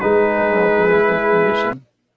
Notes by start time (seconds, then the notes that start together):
0.00 G#3 D#4 G#4 B4
0.89 E4